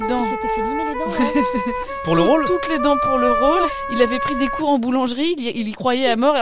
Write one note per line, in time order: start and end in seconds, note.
0.00 0.92 A4
0.92 1.85 B4
1.86 2.77 C#5
2.77 3.68 D5
3.68 4.61 C#5